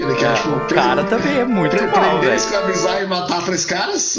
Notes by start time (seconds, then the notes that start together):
0.00 A#3 F4 A#4 D5
0.35 A3
0.74 G3 G4
1.14 E5
1.47 A4 C5 F5
1.53 A3
1.86 D5
2.26 C#5 E5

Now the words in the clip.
Ele quer, É, tipo, o cara também é muito pre- mal, prender, velho. escravizar e matar três caras?